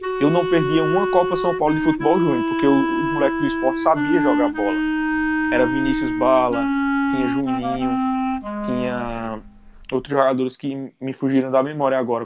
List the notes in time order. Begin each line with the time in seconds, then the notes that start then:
0.00 F#4
1.64 D#4
1.98 E4
3.92 D4
4.52 D#4
6.49 C#4
7.43 C4
7.61 A#3
7.77 C4
8.41 G#3